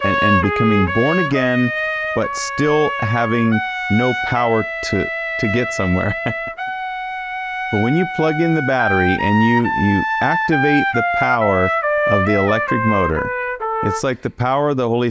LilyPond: \new Staff \with { instrumentName = "trumpet" } { \time 4/4 \tempo 4 = 137 cis''4 gis'4 cis''4 dis''4~ | dis''4 cis''2. | fis''2 e''2~ | e''2. fis''4~ |
fis''1 | g''4 ais''4 a''2 | g''4 f''4 e''4 d''4 | e''8 d''8 c''4 b'4 a'4 | }